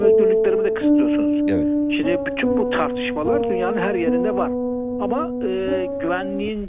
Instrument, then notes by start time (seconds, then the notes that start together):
tuba
0.00 A3
0.80 D4
2.03 C#4
2.43 B3
3.24 A#3
4.05 B3
5.67 C#4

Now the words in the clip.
özgürlüklerimi de kısıtlıyorsunuz. Evet. Şimdi bütün bu tartışmalar dünyanın her yerinde var. Ama e, güvenliğin